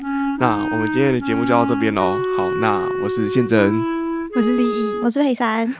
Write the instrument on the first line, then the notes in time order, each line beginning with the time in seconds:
clarinet
0.00 C#4
0.37 D#4
1.17 C#4
1.95 F#4
3.52 E4
4.30 G#4